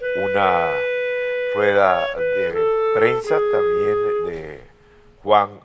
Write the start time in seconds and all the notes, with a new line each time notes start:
0.00 B4
1.82 C#5
2.16 B4
2.52 A4
3.24 G#4